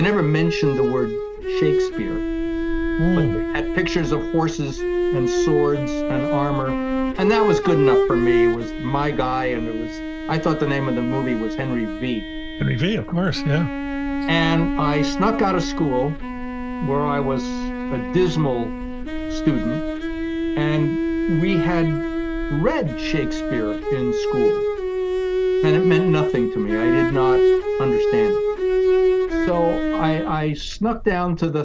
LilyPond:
\new Staff \with { instrumentName = "viola" } { \time 4/4 \tempo 4 = 63 gis'4. fis'8 e'2~ | e'4 f'4 d'4 c'8 gis'8 | g'8 f'8 dis'2.~ | dis'2 cis'2~ |
cis'4 b2. | dis'4 e'2. | dis'4 gis'4 fis'2 | e'8 fis'8 gis'4 fis'8. e'16 dis'4 | }